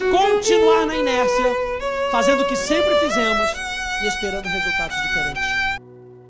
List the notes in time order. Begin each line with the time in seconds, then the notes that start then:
0.00 F#4
0.21 G#4
0.44 A4
0.91 B4
1.79 C#5
2.66 D5
3.09 E5
3.54 F#5
4.43 G5
4.90 F#5
5.35 G5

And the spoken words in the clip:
continuar na inércia, fazendo o que sempre fizemos e esperando resultados diferentes?